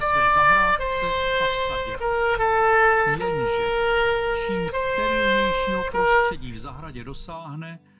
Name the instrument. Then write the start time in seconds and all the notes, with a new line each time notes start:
oboe
0.00 D5
0.79 C5
2.00 A#4
2.38 A4
3.19 A#4
4.73 C5
5.93 A#4